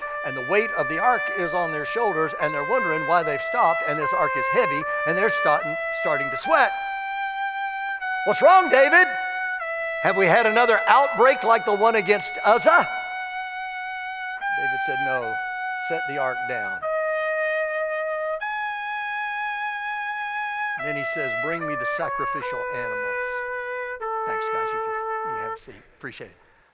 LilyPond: \new Staff \with { instrumentName = "trumpet" } { \time 4/4 \tempo 4 = 75 d''2. c''4 | e''4 c''4 d''4 e''4 | g''2 fis''2 | e''2 fis''2~ |
fis''2 g''4 fis''4~ | fis''4 dis''2 gis''4~ | gis''2 e''4 d''8 cis''8 | b'2 a'2 | }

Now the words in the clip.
and the weight of the ark is on their shoulders, and they're wondering why they've stopped, and this ark is heavy, and they're starting, starting to sweat. What's wrong, David? Have we had another outbreak like the one against Uzzah? David said, No, set the ark down. And then he says, Bring me the sacrificial animals. Thanks, guys. You can you have a seat. Appreciate it.